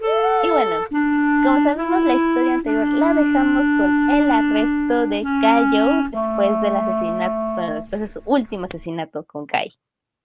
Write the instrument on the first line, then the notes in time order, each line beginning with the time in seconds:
clarinet
0.00 A4
0.91 D4
1.75 E4
2.63 D4
5.21 C#4
6.11 A3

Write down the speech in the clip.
Y bueno, como sabemos, la historia anterior la dejamos con el arresto de Kayo después del asesinato, bueno, después de su último asesinato con Kai.